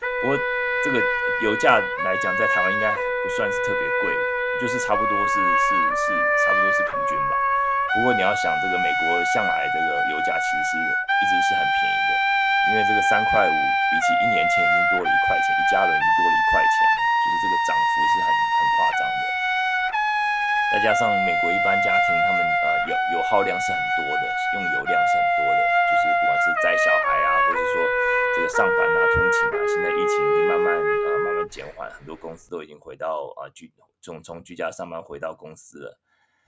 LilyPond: \new Staff \with { instrumentName = "trumpet" } { \time 4/4 \tempo 4 = 61 b'2 cis''4 b'4~ | b'4 cis''4 d''4 cis''4 | fis''2.~ fis''16 g''8.~ | g''2~ g''16 f''4 g''8.~ |
g''16 a''4 ais''2 fis''8.~ | fis''16 gis''4 f''2 fis''8.~ | fis''4~ fis''16 f''4.~ f''16 dis''8 cis''8 | b'4 ais'4 gis'2 | }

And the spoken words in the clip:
不过这个油价来讲，在台湾应该不算是特别贵，就是差不多是是是差不多是平均吧。不过你要想，这个美国向来这个油价其实是一直是很便宜的，因为这个三块五比起一年前已经多了一块钱，一加仑已经多了一块钱了，就是这个涨幅是很很夸张的。再加上美国一般家庭，他们呃油油耗量是很多的，用油量是很多的，就是不管是载小孩啊，或是说这个上班啊、通勤啊，现在疫情已经慢慢呃慢慢减缓，很多公司都已经回到啊居从从居家上班回到公司了。